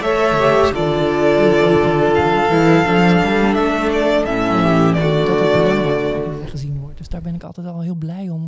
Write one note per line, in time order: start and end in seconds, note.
0.00 0.71 A3
0.00 0.38 A4
0.00 0.73 C#5
0.00 0.72 E5
0.39 0.74 G4
0.71 2.48 D3
0.71 2.50 F4
0.71 4.61 A4
0.71 2.14 D5
2.14 3.54 F5
2.48 2.84 E3
2.48 2.85 E4
2.85 3.21 F3
2.85 4.26 D4
3.23 3.57 G3
3.54 4.25 A3
3.54 3.89 E5
3.92 4.25 D5
4.25 4.95 A2
4.25 4.96 C#4
4.25 4.93 E5
4.61 4.96 G4
4.93 6.34 D5
4.99 6.42 D3
4.99 6.41 A3
4.99 6.40 F#4